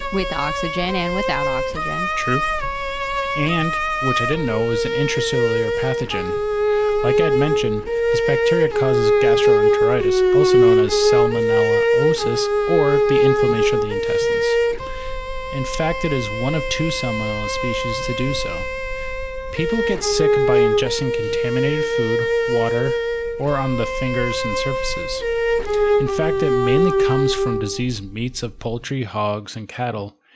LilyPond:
\new Staff \with { instrumentName = "viola" } { \time 4/4 \tempo 4 = 69 cis''4 c''4 dis''4 cis''4 | dis''4 ais'2 gis'4~ | gis'4 ais'4 gis'4. fis'8~ | fis'8 gis'8 ais'4 gis'2 |
ais'4 c''2.~ | c''2~ c''8 ais'8 gis'4 | ais'2. c''4~ | c''4 ais'8 gis'8 g'2 | }